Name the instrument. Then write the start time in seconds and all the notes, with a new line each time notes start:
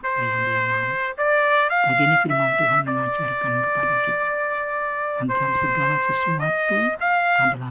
trumpet
0.03 C5
1.17 D5
1.69 F5
2.29 E5
2.86 D5
5.28 C5
6.39 D#5
7.00 F5